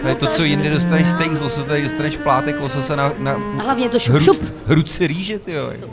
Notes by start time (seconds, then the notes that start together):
0.00 A#3
0.20 A3
0.46 G3
0.71 F3
1.18 A#3
1.66 D#4
2.17 D4
2.67 C4
2.91 A#3
3.15 G#3
3.62 A#3
4.09 D#3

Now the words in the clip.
To je to, co jinde dostaneš mňam. steak z lososa, tady dostaneš plátek lososa na, na A hlavně to šup, hrud, šup. hrudce rýže, ty jo.